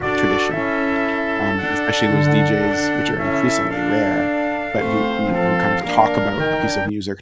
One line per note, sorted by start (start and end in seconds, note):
0.00 0.53 D4
0.00 0.51 F#4
0.00 4.79 A4
0.00 0.50 D5
0.50 1.58 C#4
0.50 1.58 E4
0.50 1.56 E5
1.57 2.09 D4
1.57 3.18 D4
1.57 3.16 F#5
2.09 2.62 D3
2.68 3.18 D4
3.17 3.70 C#4
3.17 3.72 E4
3.17 3.70 E5
3.70 4.77 D4
3.70 6.36 F5
4.77 5.28 A3
4.77 5.82 C4
4.77 5.32 C5
5.28 5.81 F3
5.28 5.82 A4
5.82 6.37 A#3
5.82 6.35 D4
5.82 6.88 A#4
6.35 6.89 D#3
6.35 6.62 D#4
6.35 6.89 G5
6.62 6.88 D4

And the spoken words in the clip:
tradition, um, especially those DJs, which are increasingly rare but who who who kind of talk about a piece of music,